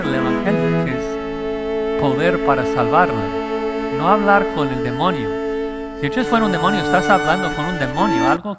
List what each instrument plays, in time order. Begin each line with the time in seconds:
0.00 cello G#3, viola B3, violin E4 E5
0.43 cello E3, violin G#4
0.86 cello A3, viola C#4, violin A4
6.18 cello D3, viola D4, violin F#5
7.53 cello D4
7.93 cello C#4, viola E4, violin A5